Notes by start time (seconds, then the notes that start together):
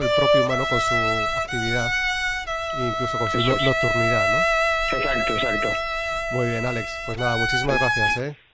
0.01 D5
0.48 E5
1.47 F#5
2.46 E5
7.17 F#5
7.69 G#5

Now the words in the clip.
El propio humano con su actividad, e incluso con su no- nocturnidad, ¿no? Exacto, exacto. Muy bien, Alex. Pues nada, muchísimas gracias, ¿eh?